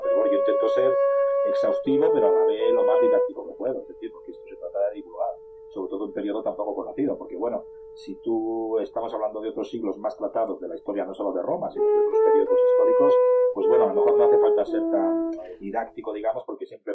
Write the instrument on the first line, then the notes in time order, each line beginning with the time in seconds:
horn
0.00 C#5
1.85 A4
2.59 B4
3.32 A4
11.75 G#4
12.11 A4
12.46 B4
13.59 A4
13.91 G#4
14.67 E4